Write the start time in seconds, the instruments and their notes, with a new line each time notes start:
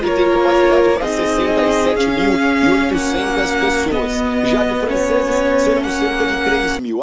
0.00 cello A#3, viola F4, violin A#4 C#5
1.00 cello C4, viola D#4, violin G#4 D#5
1.95 cello C#4, viola C#4, violin F5
2.92 cello A#3, violin F#4 F#5
3.90 viola B3, cello B3, violin D#5
4.87 viola C#4, violin C#5
5.82 cello A#3, violin F#5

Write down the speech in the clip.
que tem capacidade para 67.800 pessoas. Já de franceses, serão cerca de 3 mil.